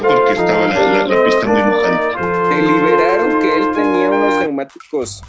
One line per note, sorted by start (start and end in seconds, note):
0.00 0.36 A3
0.00 0.37 F4
0.00 0.36 C5
0.00 1.08 F5
0.36 0.72 F3
0.36 0.73 D#4
0.36 0.71 A4
0.73 1.08 G3
0.73 1.08 D4
0.73 1.06 A#4
1.06 1.44 A3
1.06 1.44 C4
1.06 1.41 C5
1.06 1.44 D#5
1.45 2.17 A#3
1.45 1.81 D4
1.45 2.17 A#4
1.45 2.16 D5
1.82 2.13 D#4
2.13 2.87 F3
2.13 4.46 F4
2.13 3.76 A4
2.13 3.74 C5
2.87 3.21 F4
3.21 3.75 D#4
3.74 4.46 D4
3.74 4.47 A#4
3.74 4.10 G#5
4.11 4.47 G5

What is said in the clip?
porque estaba la, pista muy mojadita. Te liberaron que él tenía unos neumáticos